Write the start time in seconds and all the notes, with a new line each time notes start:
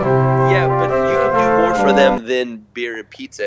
0.00 C3 E4 C5
0.06 G4
0.68 F4 D5
0.88 C4 G4 C5 E5
1.12 B3
1.31 A3 A4 F5
1.75 G3 D4 B4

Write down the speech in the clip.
yeah, but you can do more for them than beer and pizza.